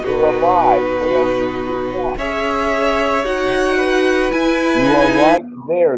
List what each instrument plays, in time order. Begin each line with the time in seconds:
0.00 cello B2, viola D#4, violin F#4
0.06 violin B4
2.17 cello C#4, viola G#4, violin C#5 E5
3.23 cello D#4, viola F#4, violin F#5
3.77 violin B4
4.30 viola E4, cello E4, violin G#5
4.83 viola D#4